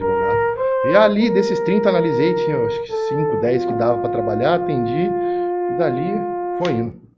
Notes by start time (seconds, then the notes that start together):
0.00 A#4
0.56 C5
1.19 A#4
2.89 A4
3.44 F4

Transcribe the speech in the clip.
advogado. E ali, desses 30, analisei, tinha acho que 5, 10 que dava pra trabalhar, atendi, e dali foi indo.